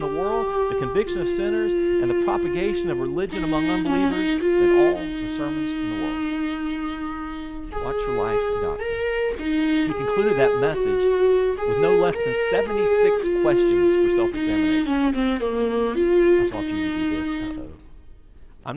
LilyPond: \new Staff \with { instrumentName = "viola" } { \time 4/4 \tempo 4 = 109 g'2 f'2~ | f'2 dis'4 cis'8 dis'8 | f'4 dis'2.~ | dis'2 gis'2 |
ais'4 dis'4 gis'4. fis'8~ | fis'4 gis'4 ais'4 gis'4 | f'2 dis'4 cis'8 c'8 | ais4 f'4 dis'2 | }